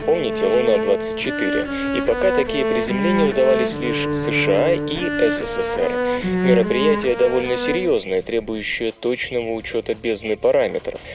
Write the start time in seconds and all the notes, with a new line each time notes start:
0.00 A3
1.25 D4
1.66 C#4
2.09 B3
2.46 A3
2.89 G3
3.32 A3
3.71 D3
5.00 D4
5.40 A#3
5.79 B3
6.22 F#3
6.63 G#3
7.03 A#3
7.45 B3